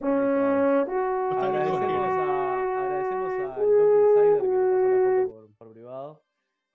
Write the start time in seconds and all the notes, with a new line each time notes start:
0.01 C#4
0.86 F#4
3.56 G#4
4.39 F#4